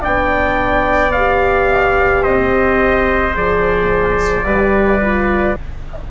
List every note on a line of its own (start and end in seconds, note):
0.00 2.25 B3
0.00 1.12 D4
0.00 2.22 D5
0.00 1.12 G5
1.12 3.33 G4
1.12 2.23 F5
2.22 3.36 C4
2.22 4.45 C5
2.22 3.34 D#5
3.33 4.44 F3
3.33 4.44 G#4
3.33 5.56 D5
4.44 5.55 G3
4.44 5.00 G4
4.44 5.56 B4
5.01 5.56 F4